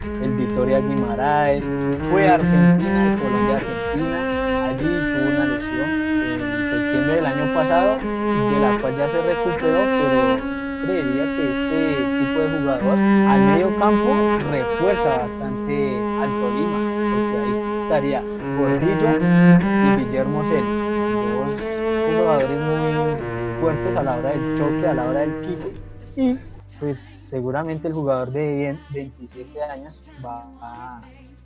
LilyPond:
\new Staff \with { instrumentName = "cello" } { \time 4/4 \tempo 4 = 75 gis2 cis8 dis8 f8 g8 | gis8 ais8 c'4 d'4 dis'4 | d'4 c'4 gis4 ais4 | c'4 cis'2. |
g4 gis4 ais4 gis4~ | gis2. cis8 dis8 | f8 g8 gis2 a4 | ais4 ais,4 dis2 | }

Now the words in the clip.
el Vitoria Guimaraes, fue a Argentina, al Colón de Argentina, allí tuvo una lesión en septiembre del año pasado, de la cual ya se recuperó, pero creería que este tipo de jugador al medio campo refuerza bastante al Tolima, porque ahí estaría Gordillo y Guillermo Celis, dos jugadores muy fuertes a la hora del choque, a la hora del quite, y pues seguramente el jugador de 27 años va a,